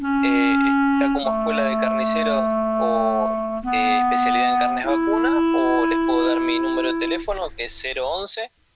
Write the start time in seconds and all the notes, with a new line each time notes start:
0.00 C#4
1.22 A3
3.63 B3
4.83 E4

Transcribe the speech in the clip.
eh, está como Escuela de Carniceros o eh, especialidad en carnes vacuna, o les puedo dar mi número de teléfono que es 011